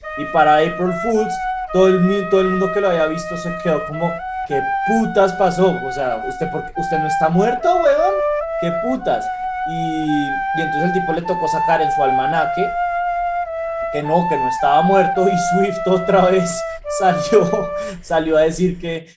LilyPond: \new Staff \with { instrumentName = "flute" } { \time 4/4 \tempo 4 = 107 dis''4. e''8 fis''4 dis''4~ | dis''2. e''8 fis''8 | g''4 fis''2. | g''4 fis''8 e''8 d''4 e''4 |
fis''2 g''2 | a''4 g''4 f''2 | e''4 a''4 g''4 f''4 | e''2 d''2 | }